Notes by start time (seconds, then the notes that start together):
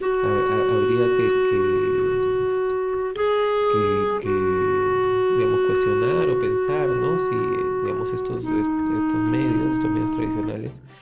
0.00 F#4
3.15 G#4
4.22 F#4
8.42 D#4